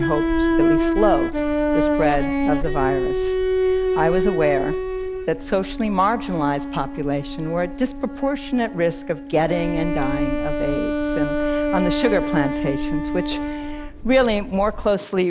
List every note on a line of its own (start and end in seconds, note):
0.00 1.32 E4
1.32 2.17 D4
2.17 2.61 C#4
2.65 5.29 F#4
5.29 9.47 C#4
9.47 13.88 D4